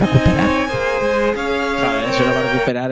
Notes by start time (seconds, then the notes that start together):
0.00 C4 D#4 D#5 G#5
0.37 C#5
0.67 A#3 G#4 C5
1.00 G#3
1.35 C#4 C#5 F5
2.02 C4 A#4 G5
2.34 A#3